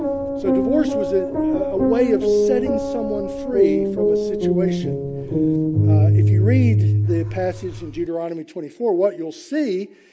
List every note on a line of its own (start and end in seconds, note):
0.00 0.44 C#4
0.46 0.88 C4
0.88 1.32 C#4
1.34 1.53 D#4
1.53 1.75 C#4
1.78 2.20 C4
2.20 2.64 G#3
2.65 3.53 C#4
3.53 3.96 G3
3.96 4.40 G#3
4.40 4.82 F3
4.82 5.26 C#3
5.31 5.74 D#3
5.74 7.07 G#2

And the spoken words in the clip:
So, divorce was a, a way of setting someone free from a situation. Uh, if you read the passage in Deuteronomy 24, what you'll see